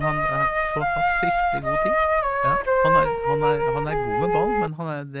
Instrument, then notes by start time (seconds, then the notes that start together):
flute
0.00 D#5
0.80 F5
1.62 D#5
2.22 C#5
2.65 C5
3.04 A#4
3.88 G#4